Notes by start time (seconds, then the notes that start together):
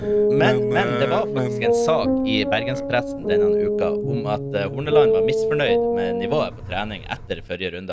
0.00 G#3
1.61 A#3
2.02 C4
2.41 C#4
3.23 G#3
4.03 C#3
4.88 A3
5.65 A#3